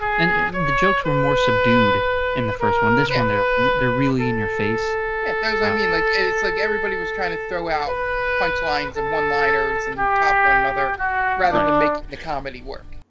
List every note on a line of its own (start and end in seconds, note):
0.00 0.52 G#4
0.53 1.04 C#5
1.04 2.59 B4
2.59 3.09 A#4
3.09 4.12 B4
4.18 7.86 A4
7.86 8.90 B4
8.95 9.96 A4
9.96 10.97 G4
10.97 11.49 F#4
11.49 12.01 D4